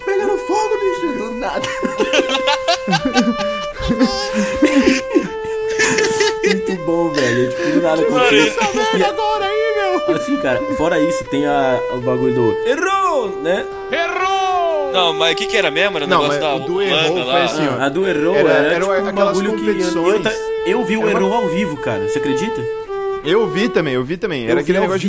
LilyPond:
\new Staff \with { instrumentName = "violin" } { \time 4/4 \tempo 4 = 80 b'2 c''2 | d''4 c''2 a'4~ | a'4 c''2. | d''2 c''4 b'4 |
a'4 g'2.~ | g'1 | a'4 g'8 fis'8 e'4 a'4 | b'4 a'4. g'8 fis'4 | }